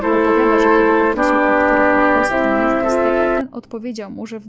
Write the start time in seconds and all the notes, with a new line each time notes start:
0.00 A3 E4 A4 C5
1.13 B3 D4 G4 D5
2.29 C4 E4 E5
2.83 F4 A4